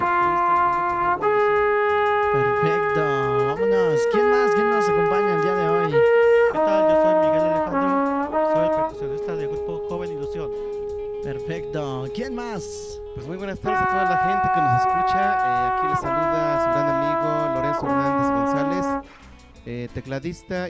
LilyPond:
\new Staff \with { instrumentName = "trombone" } { \time 4/4 \tempo 4 = 101 f'2 gis'2~ | gis'2 ais'4 gis'4~ | gis'2 ais'4 dis'4~ | dis'4 cis'4 dis'4 gis'4~ |
gis'1~ | gis'2. fis'4~ | fis'2. e'4~ | e'2 cis'2 | }